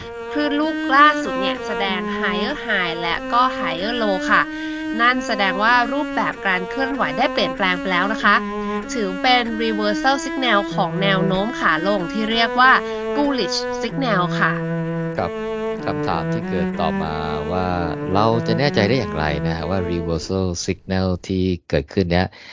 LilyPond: \new Staff \with { instrumentName = "cello" } { \time 4/4 \tempo 4 = 95 ais4 dis'8 d'8 c'8 ais8 gis4 | ais4 c'4 d'4 dis'4 | c'4 cis'4 ais4 c'4 | cis'4 gis4 cis'4 dis'4 |
e'4 e4 e'8 dis'8 cis'8 b8 | a4 b4 e2 | a4 d8 e8 fis8 g8 a4 | d4 e8 fis8 gis8 e8 a4 | }